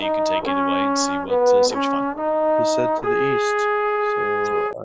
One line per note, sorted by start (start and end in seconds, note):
0.00 0.43 D#4
0.44 1.27 C#4
1.27 1.70 B3
1.73 2.16 C#4
2.16 3.02 D#4
3.03 4.73 G#4